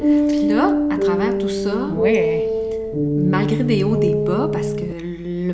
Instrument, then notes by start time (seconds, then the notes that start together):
tuba
0.00 D4
0.96 G3
1.95 A3
2.92 D3
3.90 G#3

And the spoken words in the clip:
Puis là, à travers tout ça, oui. Malgré des hauts, des bas, parce que le